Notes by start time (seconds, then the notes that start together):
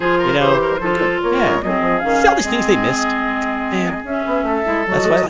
0.00 F3 F4 G#4 C5
0.18 A#4
0.38 E3 G4 C5
0.61 A#4
0.80 F3 F4 A4
1.22 A#3 A#4 C#5
1.43 G#3
1.62 F#3 C4 G#4 D#5
1.81 F3
1.99 D#3 C#4 F5
2.24 C#3
2.41 G#3 C4 D#5
4.03 C#4 E5
4.26 B3
4.42 A3 A4
4.64 G#3 E4
4.86 F#3 F#4 D#5